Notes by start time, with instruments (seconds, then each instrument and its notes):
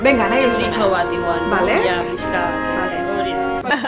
0.00 cello A3, saxophone F4, oboe C5, flute F5
0.73 cello A#3, oboe A#4, flute C#5
2.15 cello C4, saxophone D#4, oboe G#4, flute D#5
2.91 cello C#4, saxophone F4, flute F5
3.28 saxophone F#4, oboe A#4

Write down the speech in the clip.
Venga, nahi duzuna. Zuritxo bat igual? Vale. Ja, pixkat, eh, hori da.